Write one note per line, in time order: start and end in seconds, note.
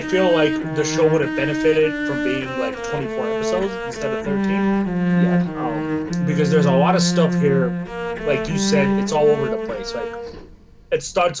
0.00 0.61 D#4
0.63 1.23 D#3
1.23 1.81 D#4
1.81 2.42 D4
2.44 2.73 C4
2.73 3.02 A#3
3.02 3.63 A3
3.63 3.93 A#3
3.94 4.25 A3
4.25 4.85 G3
4.85 5.45 F3
5.45 6.06 D#3
6.09 7.86 F3
7.86 8.16 A#3
8.18 8.48 A3
8.49 9.08 G3
9.08 9.68 A3
9.72 10.33 A#3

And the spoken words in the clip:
feel like the show would have benefited from being like 24 episodes instead of 13. Yes. Um, because there's a lot of stuff here, like you said, it's all over the place. Like it starts